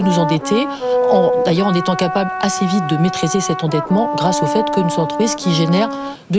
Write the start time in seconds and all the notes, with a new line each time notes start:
0.00 D4
0.40 C#4
0.78 B3
1.56 F#4
3.67 E4
3.87 D4
5.40 C#4